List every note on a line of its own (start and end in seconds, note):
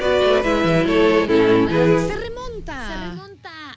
0.00 0.21 B3
0.00 0.43 F#4
0.00 0.85 B4
0.00 0.43 D5
0.23 0.44 A3
0.43 0.64 G#3
0.43 1.27 E4
0.43 0.86 E5
0.64 0.85 E3
0.85 1.27 A3
0.85 1.27 A4
0.85 1.27 C#5
1.27 1.68 A2
1.27 1.68 C#4
1.27 1.70 E4
1.27 1.69 A4
1.68 2.10 E3
1.68 2.11 E4
1.68 2.13 G#4
1.68 2.12 B4